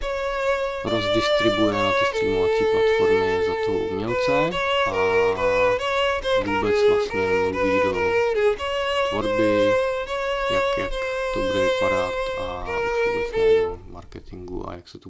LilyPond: \new Staff \with { instrumentName = "violin" } { \time 4/4 \tempo 4 = 140 cis''2 d''2 | cis''4 a'2.~ | a'4. b'4 cis''4 ais'8~ | ais'8 b'4 cis''4 c''8 ais'8 gis'8~ |
gis'8 ais'4 b'4 ais'4 gis'8 | cis''4. c''2 cis''8~ | cis''4. c''2~ c''8~ | c''4. ais'4. a'4 | }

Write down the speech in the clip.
rozdistribuje na ty streamovací platformy za toho umělce a vůbec vlastně nemluví do tvorby, jak, jak to bude vypadat a už vůbec ne do marketingu a jak se to